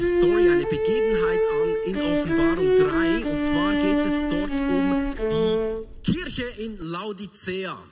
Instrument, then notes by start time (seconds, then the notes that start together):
viola
0.00 F4
0.63 A4
1.94 D4
2.28 E4
2.57 F#4
2.89 E4
3.23 D4
4.49 C#4
5.18 A3